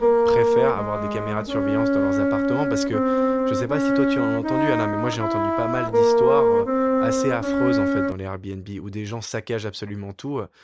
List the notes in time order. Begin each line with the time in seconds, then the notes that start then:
0.00 A#3
0.75 G#3
1.46 C#4
2.91 C4
3.68 C#4
4.42 D#4
5.19 E4
5.91 A#3
6.64 C4
7.40 C#4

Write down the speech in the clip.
préfèrent avoir des caméras de surveillance dans leurs appartements parce que je sais pas si toi tu en as entendu Anna mais moi j'ai entendu pas mal d'histoires euh, assez affreuses en fait dans les Airbnb où des gens saccagent absolument tout